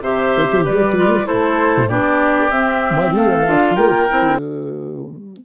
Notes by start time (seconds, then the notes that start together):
0.00 C3 G4 C5 E5
0.64 G3 B4 D5
0.96 F4
1.24 A3 E4 A4 C5
1.88 B3 D4 G4 D5
2.50 C4 E5
3.13 A3 A4 F5
3.45 D4 F4
3.75 A#3 A#4 G5
4.09 C4 E4